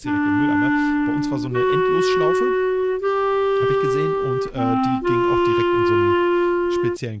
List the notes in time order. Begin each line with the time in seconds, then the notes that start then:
0.04 D4
1.51 F#4
3.00 G4
4.54 C4
5.01 F4